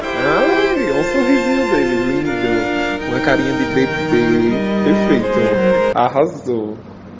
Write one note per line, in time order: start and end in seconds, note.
0.00 0.74 E4
0.00 0.76 G4
0.00 2.23 C5
0.00 0.76 G5
0.76 2.98 F4
0.76 2.24 F4
0.76 2.24 A5
2.24 2.98 D4
2.24 5.20 A#4
2.24 2.99 F5
2.98 3.72 D#4
2.98 5.93 D#4
2.98 4.48 G5
3.72 4.46 D#3
4.47 5.19 G3
4.47 5.21 D#5
5.19 5.55 G#3
5.19 5.57 G#4
5.19 5.93 C5
5.55 5.74 F#3
5.55 5.93 A#4
5.76 5.93 G#3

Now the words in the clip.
Ai, olha o sorrisinho dele, lindo. Uma carinha de bebê, perfeito. Arrasou.